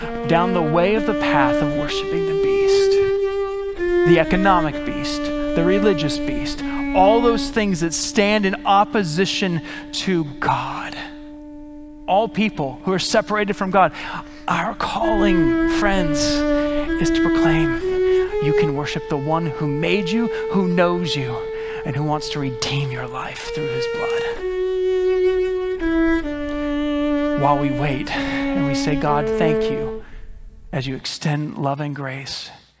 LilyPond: \new Staff \with { instrumentName = "viola" } { \time 4/4 \tempo 4 = 64 ais4 d'4 g'2 | f'8 dis'8 d'2 cis'4 | d'1~ | d'1 |
e'4 d'4 e'4 fis'8 gis'8 | a'1~ | a'4 ais'4 fis'4. e'8 | d'2 cis'4 a4 | }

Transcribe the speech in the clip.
down the way of the path of worshiping the beast, the economic beast, the religious beast, all those things that stand in opposition to God. All people who are separated from God. Our calling, friends, is to proclaim you can worship the one who made you, who knows you, and who wants to redeem your life through his blood. While we wait and we say, God, thank you, as you extend love and grace,